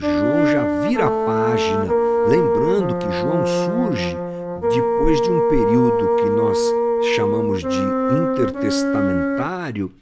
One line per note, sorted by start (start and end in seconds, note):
0.01 0.93 D4
0.94 1.86 A3
1.87 2.77 A#3
2.77 4.60 F3
4.60 7.60 A#3
7.61 8.52 C4
8.52 9.44 C#4